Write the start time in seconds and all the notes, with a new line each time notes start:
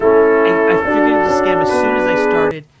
0.00 A3 C#4 E4 A4
0.84 D4 F#4
1.27 C#4
1.68 B3 B4
2.12 G#4